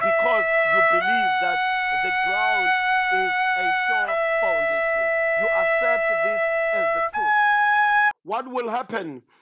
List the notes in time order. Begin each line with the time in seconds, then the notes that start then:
0.00 E5
1.01 F#5
4.07 E5
7.12 G#5